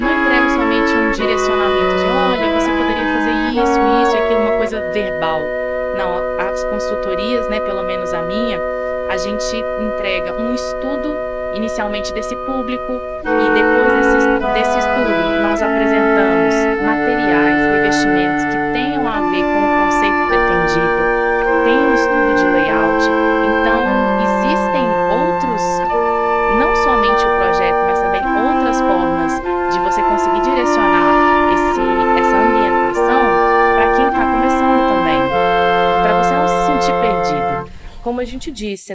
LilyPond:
<<
  \new Staff \with { instrumentName = "flute" } { \time 4/4 \tempo 4 = 51 cis''4 dis''4 e''16 gis''8. fis''8 e''8 | dis''1~ | dis''2.~ dis''16 b'8.~ | b'16 e''2 fis''4.~ fis''16~ |
fis''16 a''4 g''2~ g''8.~ | g''16 a''2~ a''8. g''4~ | g''4 a''4 ais''4 a''4 | g''2 f''2 | }
  \new Staff \with { instrumentName = "oboe" } { \time 4/4 gis'8 a'8 b'2 cis''4 | b'1~ | b'2.~ b'16 fis'8.~ | fis'16 b'4 a'2~ a'8.~ |
a'16 d''2 c''4.~ c''16~ | c''2 d''2 | c''2 d''4 a'4 | d''4 c''2. | }
  \new Staff \with { instrumentName = "clarinet" } { \time 4/4 e'4 fis'4 e'8 dis'8 cis'8 fis'8~ | fis'1~ | fis'2.~ fis'16 dis'8 cis'16~ | cis'16 b8 e'8 cis'4 d'4.~ d'16~ |
d'16 f'2 e'8 d'8 e'8.~ | e'16 f'2.~ f'8. | e'4 f'2.~ | f'4 e'4 a'2 | }
  \new Staff \with { instrumentName = "bassoon" } { \time 4/4 cis'4 gis8 fis8 gis4 ais4 | b1~ | b2.~ b16 a8.~ | a16 gis4 a4 d4.~ d16~ |
d16 d'4 ais2 a8.~ | a16 g8. f4 ais2 | c'4 f'8 e'8 d'4 c'4 | ais4 c'4 f2 | }
>>